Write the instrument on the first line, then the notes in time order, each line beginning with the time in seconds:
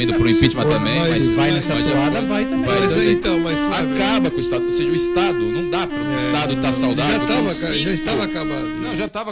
viola
0.01 E4
0.54 D4
1.07 E4
1.63 D4
2.16 C4
2.66 G4
2.93 F4
3.24 E4
3.47 D4
3.75 C4
4.30 F4
5.89 D4
6.42 C4
6.96 D4
7.53 D#4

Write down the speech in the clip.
indo para o impeachment for, também. mas- Mas, vai nessa mas toada, foi. vai também. Mas, também. então, mas Flávio. Acaba com o Estado. Ou seja, o Estado não dá para o É, Estado estar não, saudável. já tava ca- já cinco- estava acabado, já. Não, já estava